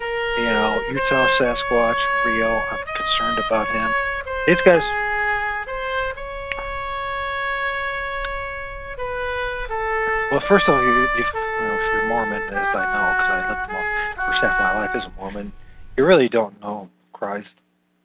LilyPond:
\new Staff \with { instrumentName = "oboe" } { \time 4/4 \tempo 4 = 127 ais'2 c''4 cis''4~ | cis''2 dis''4. cis''8~ | cis''4 c''4 gis'2 | c''4 cis''2.~ |
cis''2. b'4~ | b'8 a'4. d''2 | a'2~ a'8 g'8 fis'4~ | fis'4 gis'4 fis'2 | }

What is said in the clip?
you know, Utah Sasquatch and Rio. I'm concerned about him. These guys. Well, first of all, you, you well, if you're Mormon, as I know, because I lived the first half of my life as a Mormon, you really don't know Christ.